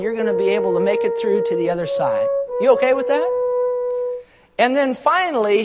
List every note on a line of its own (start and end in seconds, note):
0.00 1.79 A#4
1.80 2.47 C#5
2.47 2.68 B4
2.68 2.91 C#5
2.91 4.25 B4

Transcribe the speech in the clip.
you're going to be able to make it through to the other side. You okay with that? And then finally,